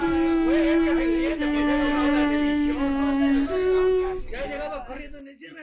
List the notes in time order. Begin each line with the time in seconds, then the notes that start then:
0.00 E4
1.38 D4
2.77 C#4
3.49 F#4